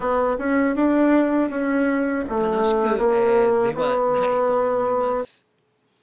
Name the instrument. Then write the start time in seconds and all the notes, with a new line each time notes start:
bassoon
0.00 B3
0.38 C#4
0.75 D4
1.50 C#4
2.29 A3
2.98 A#3
3.74 B3